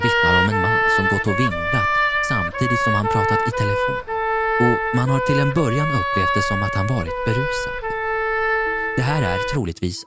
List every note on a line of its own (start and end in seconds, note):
0.00 0.50 A#4
0.50 1.26 A4
1.26 1.50 C#5
1.50 2.51 D5
2.53 3.02 C#5
3.02 3.52 A4
3.52 4.02 B4
4.07 5.06 A4
5.06 5.55 B4
5.55 7.06 C#5
7.06 7.82 B4
7.82 9.06 A4
9.06 9.57 B4